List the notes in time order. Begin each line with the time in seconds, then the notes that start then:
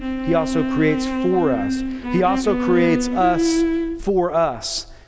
0.00 C4
2.03 B3
2.25 C4
2.44 B3
3.20 E4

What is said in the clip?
He also creates for us. He also creates us for us.